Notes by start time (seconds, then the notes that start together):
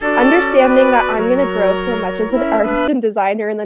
0.00 D4 F#4 A4 D5
0.30 C#4
0.58 B3 B4
1.16 F#3 A#4 C#5
2.29 C#4 E4 E5
2.61 B3 D4 B4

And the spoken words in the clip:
Understanding that I'm going to grow so much as an artist and designer in the